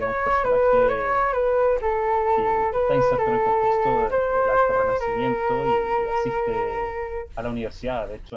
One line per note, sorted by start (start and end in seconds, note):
0.00 0.44 C#5
0.44 0.88 B4
0.88 1.33 C#5
1.33 1.79 B4
1.81 2.72 A4
2.72 3.18 B4
3.18 4.10 A4
4.10 5.00 C5
5.00 7.29 A#4